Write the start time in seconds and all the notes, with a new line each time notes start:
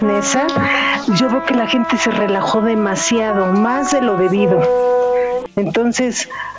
0.01 C#4
1.07 E4
3.27 F#4
4.35 B3